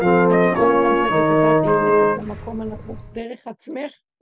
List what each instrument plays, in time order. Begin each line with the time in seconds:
0.00 tuba F3, trombone C4, horn A4, trumpet F5
0.31 trumpet D#5
0.54 tuba A#3, trombone C#4, horn F4, trumpet C#5
1.09 tuba D#3, trombone D#4, horn A#4
1.64 tuba G#3, horn G#4, trumpet C5